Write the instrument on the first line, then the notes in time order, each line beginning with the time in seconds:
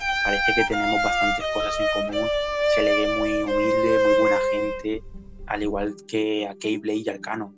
violin
0.00 G5
0.72 F5
1.39 D#5
2.12 D5
3.46 C5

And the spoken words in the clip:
parece que tenemos bastantes cosas en común. Se le ve muy humilde, muy buena gente, al igual que a Keyblade y Arcano.